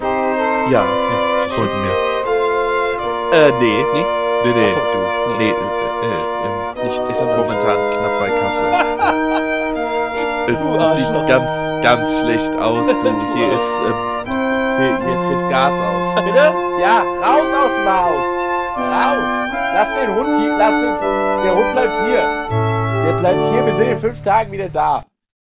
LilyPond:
<<
  \new Staff \with { instrumentName = "violin" } { \time 4/4 \tempo 4 = 80 c''4 d''4 dis''4 f''4 | d''1~ | d''4 dis''4 f''2 | g''4 f''4 g''2~ |
g''4 ais''2 g''4 | a''2. g''4 | a''4 g''2 fis''4 | e''8 fis''16 g''16 fis''4 e''4 d''4 | }
  \new Staff \with { instrumentName = "saxophone" } { \time 4/4 g'8 a'8 b'4 c''2 | ais'1~ | ais'4 fis'4 b'4 ais'4~ | ais'1~ |
ais'2 d''4 c''4~ | c''1~ | c''4 d''4 f''8 a'4. | b'4 a'4. g'8 fis'4 | }
  \new Staff \with { instrumentName = "trombone" } { \time 4/4 dis'4 f'4 g'4 f'4~ | f'1~ | f'4 dis'2 d'4 | dis'4. d'8 dis'2~ |
dis'4 f'2 e'4 | f'2. g'4 | f'2 e'4 d'4~ | d'2 cis'4 a4 | }
  \new Staff \with { instrumentName = "tuba" } { \time 4/4 c'2~ c'8 ais8 a4 | ais1~ | ais4 b8 ais8 gis4 ais4 | dis'4 ais4 dis2 |
dis'4 d'4 ais4 c'4 | f2 f'4 e'4 | f'4 b4 cis'4 d'4 | g4 a4 a,4 d4 | }
>>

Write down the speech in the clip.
Ja, Ja, siehst du? wollten wir. Äh, nee. Nee, Nee, nee, so, du. nee. Nee, äh, äh, ähm, nicht. ist doch nicht. momentan knapp bei Kasse. Es, sieht ganz, ganz schlecht aus, du. Du hier Arsch. ist, ähm, hier, hier tritt Gas aus. Bitte? Ja, raus aus dem Haus. Raus. Lass den Hund hier, lass den, der Hund bleibt hier. Der bleibt hier, wir sind in fünf Tagen wieder da.